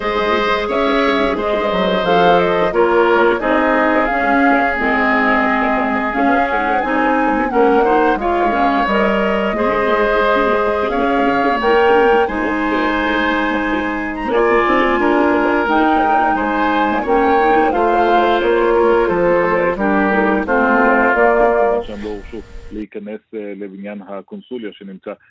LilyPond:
<<
  \new Staff \with { instrumentName = "flute" } { \time 4/4 \tempo 4 = 88 dis''4 e''4 dis''4 f''8 dis''8 | cis''4 dis''4 f''4 dis''4~ | dis''4 f''8 fis''8 gis''4 fis''4 | f''4 dis''2. |
f''4 g''4 gis''2~ | gis''8. ais''16 gis''2 g''4 | gis''4 g''4 f''4 cis''4 | c''4 ais'4 c''4 d''4 | }
  \new Staff \with { instrumentName = "oboe" } { \time 4/4 c''4 cis''4 c''2 | ais'4 gis'2.~ | gis'2. ais'8 c''8 | cis''2 c''2 |
cis''2 c''2~ | c''4 d''4 ais'2 | c''4 cis''4 c''4. ais'8 | a'4 g'4 f'2 | }
  \new Staff \with { instrumentName = "clarinet" } { \time 4/4 gis'2. a'4 | f'4 dis'4 cis'4 c'4~ | c'4 cis'4 dis'4 cis'8 dis'8 | f'8 cis'8 ais'4 gis'2~ |
gis'4 ais'4 dis'2~ | dis'4 f'2 dis'4~ | dis'4 cis'8 dis'8 f'2~ | f'4 d'8 dis'8 c'4 ais4 | }
  \new Staff \with { instrumentName = "bassoon" } { \time 4/4 gis4 cis'4 gis8 fis8 f4 | ais4 c'4 cis'4 gis4~ | gis4 cis'4 c'4 ais4 | gis4 g4 gis2 |
cis'4 ais4 gis2~ | gis4 ais8 c'8 d'4 dis'4 | gis4 ais4 a4 ais4 | f4 g4 a4 ais4 | }
>>